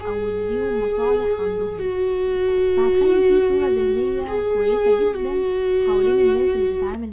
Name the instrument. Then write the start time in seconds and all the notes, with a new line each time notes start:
viola
0.00 G#4
1.78 F#4
4.27 G#4
5.14 F#4